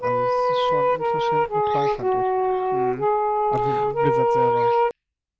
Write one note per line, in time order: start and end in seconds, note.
0.00 0.98 B4
0.98 1.47 A#4
1.47 1.96 G#4
1.97 2.95 F#4
2.96 3.93 G#4
3.93 4.91 A#4